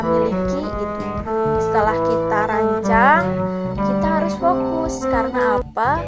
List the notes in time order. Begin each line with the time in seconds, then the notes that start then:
0.01 E3
0.30 F#3
0.61 G#3
1.24 A3
1.85 E3
2.50 A3
2.82 G3
3.13 F#3
3.76 G3
4.38 C3
5.00 C4
5.31 B3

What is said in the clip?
miliki gitu. Setelah kita rancang, kita harus fokus. Karena apa?